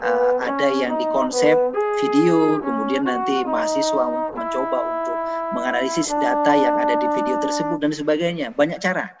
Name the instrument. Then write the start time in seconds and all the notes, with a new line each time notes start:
trombone
0.00 B3
0.45 C#4
0.87 D#4
1.30 B3
1.73 G#4
2.62 C#4
3.05 F#4
3.45 D#4
4.36 E4
6.07 D4